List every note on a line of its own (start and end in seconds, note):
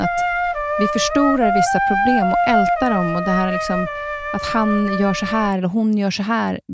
0.01 0.54 F5
0.54 1.09 D5
1.09 1.36 D#5
1.40 1.66 F5
1.66 2.20 G5
2.20 2.75 F5
2.76 3.85 D#5
3.85 5.50 D5